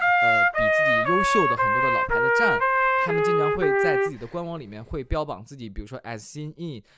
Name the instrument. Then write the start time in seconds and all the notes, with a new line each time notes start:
trumpet
0.00 F5
0.53 D#5
1.05 C#5
1.57 C5
2.09 A#4
2.60 C5
3.08 G#4
3.61 G4